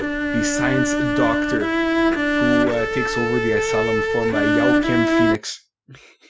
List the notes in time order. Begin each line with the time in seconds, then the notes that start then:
0.00 D4
1.60 E4
2.15 D4
2.70 A4
4.31 D4
4.82 E4